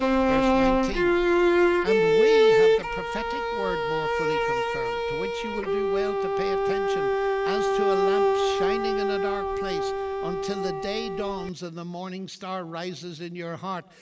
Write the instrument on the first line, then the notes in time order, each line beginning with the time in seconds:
violin
0.00 C4
0.95 F4
1.86 A4
2.82 A#4
5.64 G4